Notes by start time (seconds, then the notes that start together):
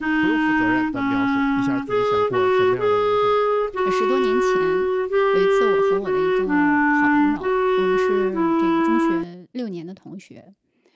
0.00 D#4
0.92 C#4
1.87 G#4
2.30 F#4
2.77 G#4
3.73 F#4
5.09 G4
6.01 F#4
6.45 D4
7.40 F#4
8.32 E4